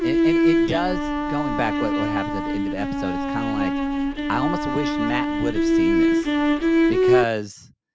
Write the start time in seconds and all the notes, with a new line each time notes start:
0.00 E4
0.71 D4
2.76 C#4
4.16 D4
5.54 E4
6.25 D4
6.61 E4
6.92 F#4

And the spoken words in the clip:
And, and it Yeah. does, going back what, what happens at the end of the episode, it's kind of like I almost wish Matt would have seen this because